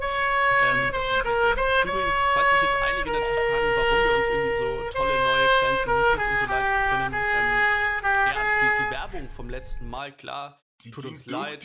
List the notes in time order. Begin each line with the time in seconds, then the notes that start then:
0.00 C#5
0.92 C5
1.24 A#4
1.56 C5
1.85 C#5
3.06 A#4
4.94 C5
5.87 A#4
6.17 G#4
6.47 G4
7.12 G#4
8.02 G4
8.34 G#4